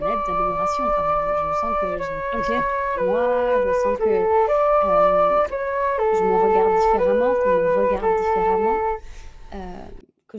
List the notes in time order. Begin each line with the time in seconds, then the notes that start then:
0.00 D5
1.98 C#5
2.97 B4
3.99 A4
4.47 D5
5.50 C#5
5.98 A4
6.97 B4
8.01 A4